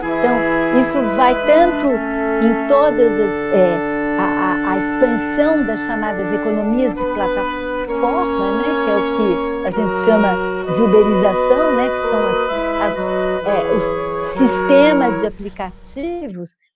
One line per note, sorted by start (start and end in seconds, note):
0.00 0.95 E3
0.00 1.38 E4
0.00 0.93 G#4
0.00 2.82 E5
0.94 1.88 G#3
0.94 1.87 B4
1.41 1.87 D4
1.88 2.81 A3
1.88 2.80 C#4
1.88 6.95 A4
2.81 6.02 D3
2.81 7.87 D4
2.81 10.63 F#5
6.02 6.95 D4
6.95 7.86 B3
6.95 7.87 B4
7.86 9.70 A#3
7.86 9.72 C#4
7.86 9.71 C#5
9.71 10.66 F#3
9.71 12.49 F#4
9.71 10.63 A#4
10.63 12.02 B3
10.63 14.35 B4
10.63 12.48 D#5
12.02 12.48 A#3
12.48 12.95 G#3
12.48 12.93 E4
12.48 12.94 E5
12.93 13.41 F#3
12.93 13.39 F#4
12.93 13.41 D#5
13.41 14.33 E3
13.41 14.35 G#4
13.41 15.31 C#5
14.33 15.26 F#3
14.33 14.80 F#4
14.33 15.27 A#4
14.80 15.27 E4